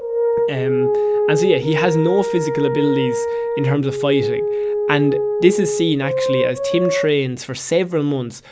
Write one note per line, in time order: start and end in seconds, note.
0.00 0.53 A#4
0.53 1.62 G#4
1.62 3.80 A#4
3.80 5.99 G#4
6.00 6.53 C5
6.53 7.08 C#5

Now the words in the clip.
Um, and so yeah, he has no physical abilities in terms of fighting. And this is seen actually as Tim trains for several months.